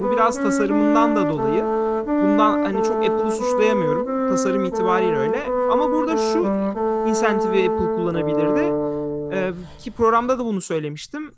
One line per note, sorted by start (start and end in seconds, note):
0.00 0.33 B3
0.33 0.66 C#4
0.67 1.34 D4
1.36 2.03 A3
2.05 2.72 D4
2.72 3.37 A3
3.37 4.04 B3
4.04 4.70 C4
4.70 5.38 A3
5.43 6.07 B3
6.07 6.41 A3
6.41 6.74 G3
6.74 8.08 A3
8.12 9.47 D3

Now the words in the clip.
Bu biraz tasarımından da dolayı. Bundan hani çok Apple'ı suçlayamıyorum. Tasarım itibariyle öyle. Ama burada şu insentifi Apple kullanabilirdi. Ee, ki programda da bunu söylemiştim.